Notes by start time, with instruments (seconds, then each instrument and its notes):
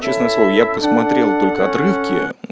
0.00 tuba C#4, trombone E4, horn A4, trumpet E5
0.80 trombone D4, tuba D4, trumpet F#5
1.58 trombone C#4, tuba C#4